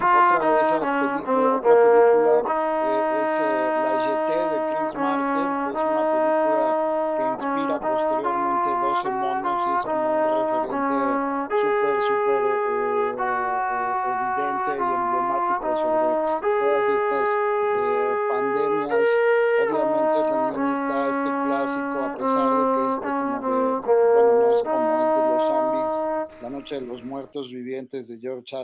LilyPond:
\new Staff \with { instrumentName = "trombone" } { \time 4/4 \tempo 4 = 73 f'8 dis'8 cis'8 c'8 ais4 dis'4~ | dis'2 cis'4 dis'4~ | dis'4 cis'8 dis'8 f'4 fis'8 f'8 | dis'4 cis'4 gis'2 |
fis'2 f'4 dis'4 | gis'2. ais'4 | dis'4 cis'2 c'4 | cis'8 c'8 ais4 dis'2 | }